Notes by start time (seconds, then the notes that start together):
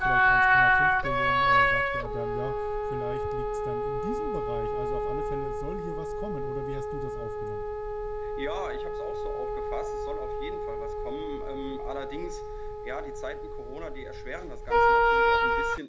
0.00 F#4
1.03 C#5
2.03 G#4
14.70 A#4